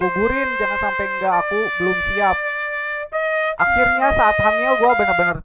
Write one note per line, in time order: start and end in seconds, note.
0.00 1.31 C5
1.31 3.08 D5
3.12 3.56 D#5
3.58 4.01 F5
4.01 4.88 D#5
4.88 5.33 F5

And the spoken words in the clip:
gugurin jangan sampai enggak aku belum siap. Akhirnya saat hamil gua bener-bener